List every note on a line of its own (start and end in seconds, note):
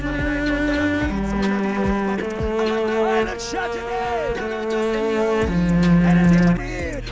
0.00 1.09 D4
1.09 2.18 G3
2.21 3.27 A3
3.27 4.36 A#3
4.39 5.47 A3
5.47 6.56 F3